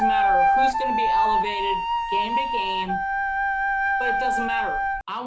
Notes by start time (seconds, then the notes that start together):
0.00 G5
0.72 A5
1.44 A#5
2.87 G5